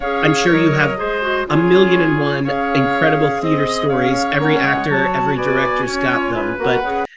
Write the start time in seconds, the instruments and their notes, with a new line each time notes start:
0.00 bassoon C#4, clarinet G#4, oboe C#5, flute F5
0.49 bassoon F#3, clarinet A#4, flute D#5
0.97 bassoon G#3, clarinet G#4, oboe C5
1.21 clarinet F#4
1.46 bassoon C#3, clarinet F4, oboe G#4, flute C#5
2.42 bassoon C#4, clarinet G#4, oboe C#5, flute F5
3.40 bassoon C4, flute D#5, oboe D#5
3.88 bassoon C#4, oboe C#5, flute F5
4.37 bassoon A#3, clarinet C#4, flute F#5
4.61 bassoon G#3
4.89 bassoon F#3, clarinet F#4, flute A5
5.35 bassoon B3, oboe D5, flute G#5
5.85 bassoon C#4, oboe C#5
6.11 clarinet F4
6.32 bassoon C#3, oboe B4
6.57 bassoon A#3, clarinet F#4, flute F#5
6.82 bassoon C#3, clarinet G#4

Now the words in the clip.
I'm sure you have a million and one incredible theater stories. Every actor, every director's got them, but